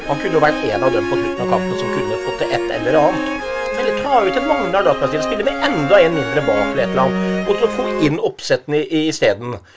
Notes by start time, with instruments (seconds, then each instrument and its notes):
0.00 cello C4, viola D#4, violin D#5 G#5
0.70 cello C#4, viola F4, violin C#5
1.35 cello F#3, viola F#4, violin A#5
1.71 cello G#3
2.04 cello A#3
2.41 viola F4
2.70 cello C4, viola D#4, violin D#5 G#5
3.07 violin C#5
3.38 cello A#3, viola G#4, violin C5
3.70 cello G#3
4.05 cello C#4, violin C#5 F5
4.74 cello C4, violin D#5
5.40 cello C#4, violin C#5 F5
5.75 cello C4
6.09 cello A#3, viola C#4, violin F#5
6.40 cello G#3, violin F5
6.73 cello F#3, viola A#4, violin D#5
7.43 cello G#3, viola G#4, violin C5
7.79 viola F#4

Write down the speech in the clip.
Han kunne vært en av dem på slutten av kampen som kunne fått til et eller annet. For heller ta ut en Magnar Dagsplass spille med enda en mindre bak eller et eller annet. Og så få inn oppsettene isteden.